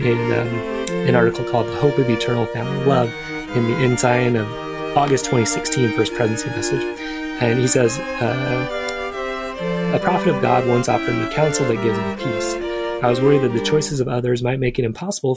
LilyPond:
<<
  \new Staff \with { instrumentName = "violin" } { \time 4/4 \tempo 4 = 138 ais'4 c''2 d''4~ | d''2 dis''4 fis''4 | f''2 dis''2 | f''4 g''4 gis''2 |
g''2 gis''4 g''4 | f''4 e''4 d''2 | e''8 f''8 g''4 f''4 e''4 | f''4 d''4 c''4 ais'4 | }
  \new Staff \with { instrumentName = "violin" } { \time 4/4 f'4. g'8 a'4 ais'4~ | ais'1 | b'4 ais'2.~ | ais'1~ |
ais'2 c''4 d''4~ | d''4 c''2 b'4 | c''4 e''4~ e''16 d''16 c''8 ais'4 | c''4 ais'4 g'2 | }
  \new Staff \with { instrumentName = "viola" } { \time 4/4 d'4 c'4 f'2~ | f'2 ais4 dis'4~ | dis'4 d'4 g'2 | d'4 dis'4 f'8 dis'8 f'4 |
dis'2. d'4 | g'2 a'4 g'4~ | g'4 e'4 a'4 g'4 | f'2 dis'4 d'4 | }
  \new Staff \with { instrumentName = "cello" } { \time 4/4 ais4 a4 f4 ais4~ | ais2 fis8 f8 dis4 | gis4 ais4 dis2 | ais4 dis'4 d'2 |
dis'4 d'4 c'4 b4~ | b4 c'4 f4 g4 | c'4 cis'4 d'4 g4 | a4 ais4 c'4 g4 | }
>>